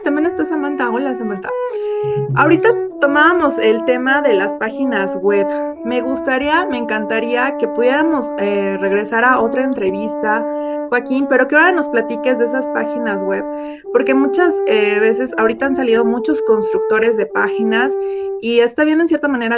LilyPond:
\new Staff \with { instrumentName = "horn" } { \time 4/4 \tempo 4 = 104 fis'2~ fis'8 b'8 gis'4 | fis'4 e'2 d'4 | cis'4 d'4 e'4 d'4~ | d'1 |
cis'4 d'2 cis'4 | d'1 | g'2~ g'8 e'8 f'8 g'8 | a'2 g'2 | }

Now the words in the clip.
también está Samantha. Hola, Samantha. Ahorita tomábamos el tema de las páginas web. Me gustaría, me encantaría que pudiéramos eh, regresar a otra entrevista Joaquín, pero que ahora nos platiques de esas páginas web, porque muchas eh, veces ahorita han salido muchos constructores de páginas y está bien en cierta manera,